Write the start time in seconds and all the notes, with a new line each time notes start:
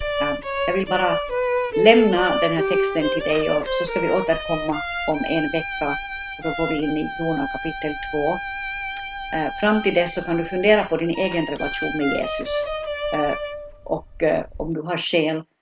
0.00 D5
0.42 C#5
0.86 D5
1.29 B4
1.71 A4
2.14 D5
2.57 G4
3.00 C5
3.20 D5
3.30 D#5
3.41 D5
3.65 C5
3.86 A#4
4.29 D#5
4.72 F5
5.13 G5
6.42 F5
6.81 G5
11.13 A#5
11.58 G5
12.00 F5
12.21 D#5
12.45 D5
12.65 D#5
12.86 D5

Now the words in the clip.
Ehm, jag vill bara lämna den här texten till dig och så ska vi återkomma om en vecka och då går vi in i Jona kapitel 2. Ehm, fram till dess så kan du fundera på din egen relation med Jesus. Ehm, och eh, om du har skäl